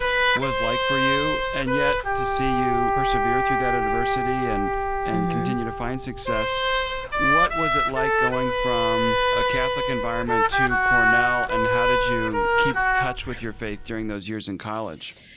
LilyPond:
\new Staff \with { instrumentName = "oboe" } { \time 4/4 \tempo 4 = 146 b'4 c''2. | b'4 g'2.~ | g'1~ | g'2.~ g'16 c''8.~ |
c''4~ c''16 d''4 e''4 a'8.~ | a'16 b'2.~ b'8.~ | b'4 a'8 g'8 fis'2 | b'2 ais'4 fis'4 | }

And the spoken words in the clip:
was like for you, and yet to see you persevere through that adversity and and mm-hmm. continue to find success. What was it like going from a Catholic environment to Cornell, and how did you keep touch with your faith during those years in college?